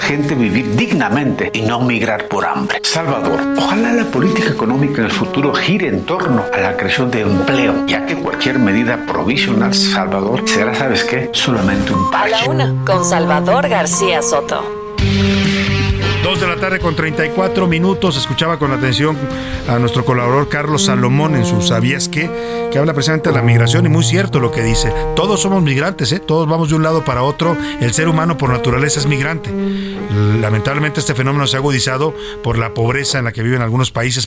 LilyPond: \new Staff \with { instrumentName = "double bass" } { \time 4/4 \tempo 4 = 58 gis2. cis'4 | a8 gis8 fis4 b4 cis'4 | d'4 g4 a8 ais8 c'4 | c8 f4 ais8 gis8 g4 gis8~ |
gis8 ais4 dis'8 d'8 c'8 ais8 gis8 | g8 f4 ais4 ais,4 dis8~ | dis2 dis'8 d'8 c'8 ais8 | gis8 g8 gis2. | }